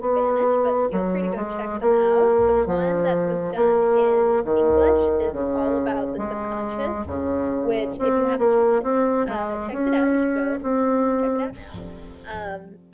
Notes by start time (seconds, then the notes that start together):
0.00 B3
0.91 F#3
1.35 G#3
1.81 A#3
2.66 F3
3.55 A#3
4.44 D#3
5.33 C#3
6.17 G#3
7.06 C#3
7.99 C4
8.38 A#3
8.82 C4
9.27 G#3
9.71 C#4
10.62 C4